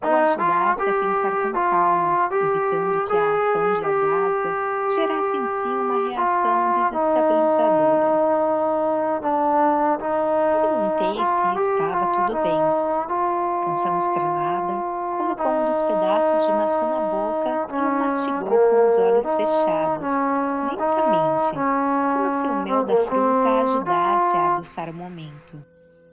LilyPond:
\new Staff \with { instrumentName = "trombone" } { \time 4/4 \tempo 4 = 78 dis'8 f'8 g'4 f'4 g'4 | gis'4 g'2. | f'4 dis'2. | d'4 dis'4. f'8 g'8 f'8 |
dis'4 f'2. | dis'2. cis'4 | ais4 dis'4 cis'4 dis'4 | cis'4. c'16 ais16 c'4 f'4 | }